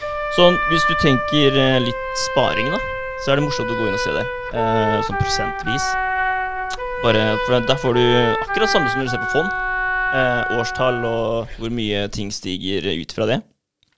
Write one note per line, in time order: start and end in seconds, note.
0.00 1.70 D5
1.70 3.39 C5
3.39 4.52 B4
4.54 5.10 A4
5.10 5.64 G4
5.64 6.77 F#4
6.77 7.90 B4
7.92 8.46 A4
8.46 9.03 G4
9.05 11.31 F#4